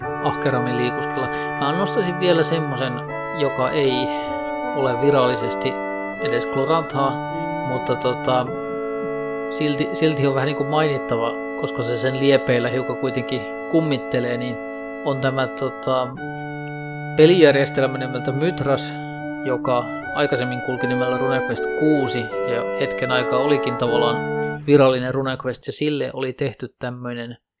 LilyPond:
<<
  \new Staff \with { instrumentName = "trumpet" } { \time 4/4 \tempo 4 = 78 d''1 | e''4 fis''2 e''4~ | e''4 fis''2 e''4~ | e''1~ |
e''1~ | e''4 fis''2.~ | fis''4. e''8 fis''4 g''4 | fis''4 e''2 fis''4 | }
  \new Staff \with { instrumentName = "horn" } { \time 4/4 a'1~ | a'2 b'2 | a'1~ | a'1~ |
a'1~ | a'1~ | a'2. b'4 | fis'4 b'4 a'2 | }
  \new Staff \with { instrumentName = "trombone" } { \time 4/4 fis'1 | e'4 d'2. | cis'4 d'2 cis'4~ | cis'1~ |
cis'1~ | cis'4 d'2.~ | d'1~ | d'2 cis'4 a4 | }
  \new Staff \with { instrumentName = "tuba" } { \time 4/4 d1 | cis'4 d'8 cis'8 b8 a8 g4 | a4 d8 e8 fis8 d8 a4~ | a1~ |
a1~ | a4 d2.~ | d4 d'4 cis'4 b4 | a4 g4 a4 d4 | }
>>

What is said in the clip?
ahkerammin liikuskella. Mä nostaisin vielä semmoisen, joka ei ole virallisesti edes Gloranthaa, mutta tota, silti, silti on vähän niin kuin mainittava, koska se sen liepeillä hiukan kuitenkin kummittelee, niin on tämä tota, pelijärjestelmä nimeltä Mythras, joka aikaisemmin kulki nimellä RuneQuest 6 ja hetken aikaa olikin tavallaan virallinen RuneQuest ja sille oli tehty tämmöinen